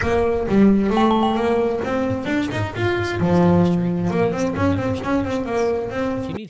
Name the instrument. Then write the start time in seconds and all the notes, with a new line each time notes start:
double bass
0.01 A#3
0.48 G3
0.90 A3
1.35 A#3
1.84 C4
2.25 D4
2.51 D#4
2.75 F4
3.19 F3
4.10 A#3
4.32 C4
4.56 C#4
4.76 C4
5.03 C#4
5.24 C4
5.45 A#3
5.90 C4